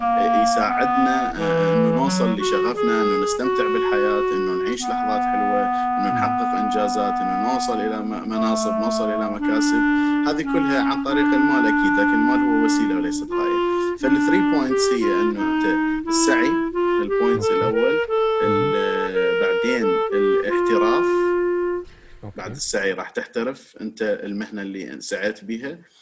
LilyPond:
\new Staff \with { instrumentName = "clarinet" } { \time 4/4 \tempo 4 = 88 ais4 b4 e4 fis8 fis'8 | gis'4 fis'2 b4~ | b1~ | b16 a4. d'4. cis'8.~ |
cis'16 d'2.~ d'16 f'8~ | f'8 d'4 g'8 f'8 dis'4 e'8~ | e'8 f'8 g'8 a'8 ais'8 a'4. | ais'4 a'8 g'8 f'2 | }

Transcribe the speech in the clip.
يساعدنا آه، إنه نوصل لشغفنا إنه نستمتع بالحياة إنه نعيش لحظات حلوة إنه نحقق إنجازات إنه نوصل إلى مناصب نوصل إلى مكاسب. هذه كلها عن طريق المال أكيد لكن المال هو وسيلة وليست غاية. فال three points هي إنه أنت السعي ال points الأول بعدين الاحتراف. okay. بعد السعي راح تحترف أنت المهنة اللي سعيت بها